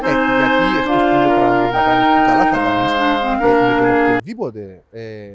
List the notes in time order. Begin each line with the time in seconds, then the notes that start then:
0.00 C4 D#4 C5 G#5
0.84 D4 F4 F5
1.28 A#4
1.71 D#4 G5
2.52 G#3 C5 F5
2.97 D4
3.21 C4
3.39 A#3 D4 A#4
3.83 G#4